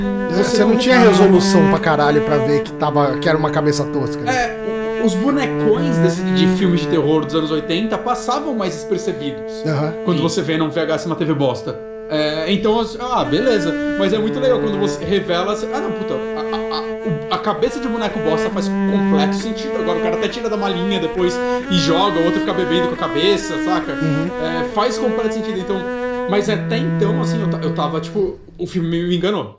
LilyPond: \new Staff \with { instrumentName = "cello" } { \time 4/4 \tempo 4 = 68 b4 fis8 g8 a4 d4~ | d4 a4 d8 e8 fis8 d8 | a1~ | a2. d'4 |
d4 a2. | ais8 a8 g4 a4 ais4 | b8 cis'8 dis'8 b8 e'8 dis'8 cis'8 b8 | a4 b4 e2 | }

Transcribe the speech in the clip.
Você, você não, não tinha resolução pra caralho pra ver que, tava, que era uma cabeça tosca. Né? É, os bonecões desse, de filmes de terror dos anos 80 passavam mais despercebidos. Uhum, quando sim. você vê num VHS uma TV bosta. É, então, ah, beleza. Mas é muito legal quando você revela. Ah, não, puta, a, a, a, cabeça de boneco bosta faz completo sentido. Agora o cara até tira da malinha depois e joga, o outro fica bebendo com a cabeça, saca? Uhum. É, faz completo sentido. Então, mas até então, assim, eu, eu tava, tipo, o filme me enganou.